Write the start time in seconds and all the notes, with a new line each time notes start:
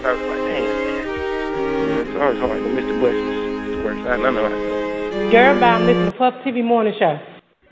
0.00 C4 D#4 G#4 C5
0.56 C#4
1.02 D#4 G4 A#4
1.55 D#3 C#4
2.03 G#3 C4 D#4 G#4
4.10 D#4 G#4 C5
5.10 G3 F4 D5
5.60 F3